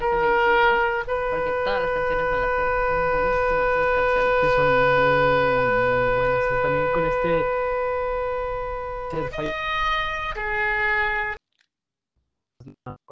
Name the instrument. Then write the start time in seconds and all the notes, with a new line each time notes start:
oboe
0.00 A#4
1.07 B4
9.32 D#5
10.35 G#4